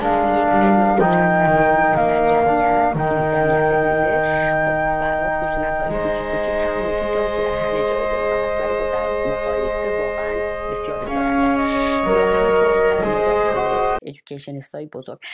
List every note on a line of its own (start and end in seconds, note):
0.00 0.49 G#3
0.00 0.98 D4
0.00 5.92 A#4
0.00 0.99 F5
0.50 0.98 G3
0.98 1.45 F3
0.98 2.45 D#4
0.98 1.96 G5
1.45 1.94 D#3
1.96 2.94 A#3
1.96 2.94 F5
2.45 2.94 D4
2.94 5.89 D#3
2.94 6.87 D#4
2.94 5.91 G5
5.89 11.05 G#3
5.89 11.06 C5
5.89 11.08 D#5
6.87 12.03 G#4
11.06 12.03 C#4
11.06 13.03 C#5
11.06 11.57 F5
11.57 13.99 D#5
12.03 13.02 F#3
12.03 13.02 A#4
13.02 13.99 G#3
13.02 13.52 G#4
13.02 13.99 C5
13.54 13.99 F#4